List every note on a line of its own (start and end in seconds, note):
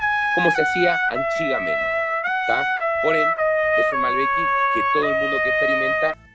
0.00 0.55 G#5
0.55 1.10 F#5
1.14 2.23 E5
2.23 2.79 F#5
2.80 3.35 E5
3.37 3.92 D#5
3.92 5.02 C#5
5.02 6.13 D#5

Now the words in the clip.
como se hacía antiguamente. ¿tá? Por ende, es un Malbec que todo el mundo que experimenta